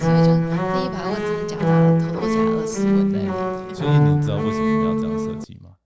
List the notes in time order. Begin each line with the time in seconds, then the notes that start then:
0.00 E3
0.55 F#3
1.09 G#3
1.61 E3
2.21 A3
2.73 G3
3.27 F#3
3.82 D3
4.37 A3